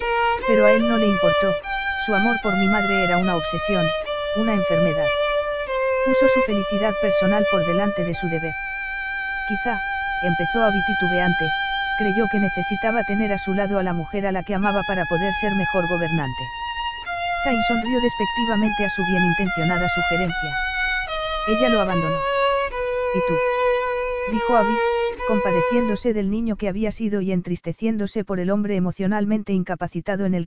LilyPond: \new Staff \with { instrumentName = "violin" } { \time 4/4 \tempo 4 = 74 ais'8 c''8 d''4 g''4 f''4 | dis''4 d''2 c''4 | d''2 g''2~ | g''1~ |
g''2 gis''2 | ais''4 f''4 ais''4 gis''4 | f''4 fis''4 dis''4 cis''4 | b'2 ais'4 b'4 | }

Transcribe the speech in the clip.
Pero a él no le importó, su amor por mi madre era una obsesión, una enfermedad. Puso su felicidad personal por delante de su deber. Quizá, empezó a titubeante, creyó que necesitaba tener a su lado a la mujer a la que amaba para poder ser mejor gobernante. Zain sonrió despectivamente a su bienintencionada sugerencia. Ella lo abandonó. ¿Y tú? Dijo Abby, compadeciéndose del niño que había sido y entristeciéndose por el hombre emocionalmente incapacitado en el